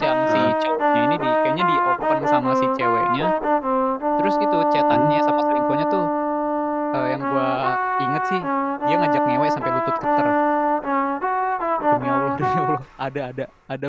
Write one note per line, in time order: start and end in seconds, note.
0.00 0.79 D#4
0.79 1.19 D4
1.20 1.58 D#4
1.58 1.98 F4
2.01 2.21 D#4
2.23 2.43 D4
2.43 2.79 C4
2.79 3.19 F4
3.21 3.41 D#4
3.43 3.61 D4
3.61 3.99 C4
3.99 7.19 D4
7.19 7.59 C#4
7.63 8.42 F#4
8.42 8.80 C#4
8.80 9.60 D4
9.61 10.01 E4
10.02 10.82 D4
10.82 11.21 C#4
11.21 11.60 F#4
11.60 11.80 E4
11.81 12.01 D4
12.01 12.40 C#4
12.40 12.80 F#4